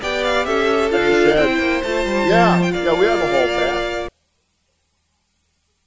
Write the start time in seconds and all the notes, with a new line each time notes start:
0.00 B3 G4 D5 G5
0.23 F5
0.44 C#4 A4 E5
0.90 D4 F4 F5
1.35 C4 E4 C5 G5
1.59 A#3
1.83 A3 F4 A5
2.05 G3
2.28 F3
2.62 G5
2.71 A#3 D5 F5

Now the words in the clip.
And he said, Yeah, yeah, we have a hall pass.